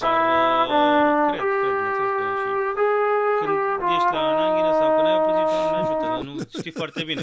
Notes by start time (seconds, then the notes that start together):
0.02 E4
0.69 D4
1.38 G4
2.76 G#4
3.45 G4
3.80 F4
4.14 D#4